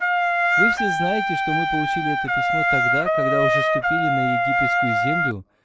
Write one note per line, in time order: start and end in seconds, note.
0.00 0.76 F5
0.77 2.27 G5
2.27 3.03 F5
3.05 3.81 D#5
3.82 5.31 F5